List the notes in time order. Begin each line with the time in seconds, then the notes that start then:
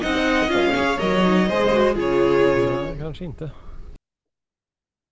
0.00 C4 D#4 D#5 F#5
0.48 C#4 F4 F5
0.75 G#4 C#5
0.98 F#3 A#4 D#5
1.23 D#4
1.48 G#3 G#4 C5
1.72 F#4
1.94 C#3 F4 G#4 C#5